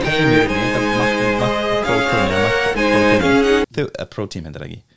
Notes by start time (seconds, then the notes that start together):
0.00 D#3 D#4 A#4 G5
0.46 G#3 C5 G#5
1.38 G#4 D#5
1.83 C#4 C#5 F5
2.09 C4
2.29 A#3 A#4 F#5
2.74 G#3 D#4 C5 G#5
3.20 C#4 G#4 F5
3.42 D#4 F#5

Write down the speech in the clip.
teimi í rauninni, þetta Mac, Mac Pro teimi eða Mac Pro teimi þau, uh, Pro team hendur ekki.